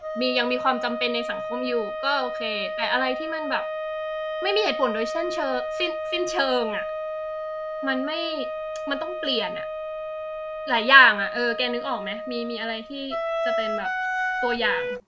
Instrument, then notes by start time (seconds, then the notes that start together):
clarinet
0.00 D#5
13.09 E5
13.81 F#5
14.59 B4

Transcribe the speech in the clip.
มียังมีความจำเป็นในสังคมอยู่ ก็โอเคแต่อะไรที่มันแบบไม่มีเหตุผลโดยเช่นเชิงสิ้นสิ้นเชิงอะมันไม่มันต้องเปลี่ยนอะหลายอย่างอะเออแกนึกออกไหมมีมีอะไรที่จะเป็นแบบตัวอย่าง